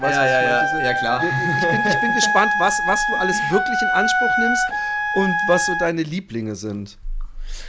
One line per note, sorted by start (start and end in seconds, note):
0.00 1.17 G5
1.17 3.51 G#5
3.51 4.69 F#5
4.70 5.87 G#5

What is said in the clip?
Weißt, ja, ja, ja, diese, ja, klar. Ich bin, ich bin gespannt, was, was du alles wirklich in Anspruch nimmst und was so deine Lieblinge sind.